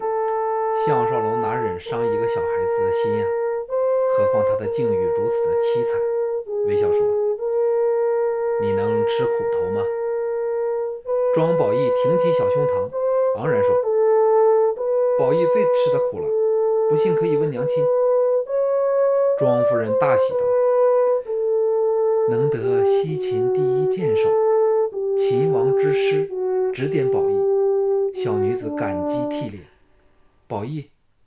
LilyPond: \new Staff \with { instrumentName = "horn" } { \time 4/4 \tempo 4 = 65 a'2 ais'2 | c''4 ais'2 gis'4 | ais'1 | b'2 c''8 b'8 a'4 |
b'4. a'4. b'4 | cis''4 d''8 c''8 b'4 a'4~ | a'8 g'8 fis'4 a'4 g'4~ | g'8 fis'8 g'4. fis'8 d'4 | }